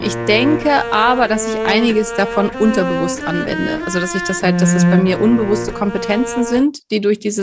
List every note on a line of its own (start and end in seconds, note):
0.00 0.61 A#2
0.61 1.24 A#3
1.26 1.89 A3
1.91 2.53 A#3
2.53 3.16 C4
3.19 3.48 D4
3.48 3.80 D#4
3.80 4.42 F4
4.42 5.05 F3
5.05 5.68 A#2
5.70 6.62 A#3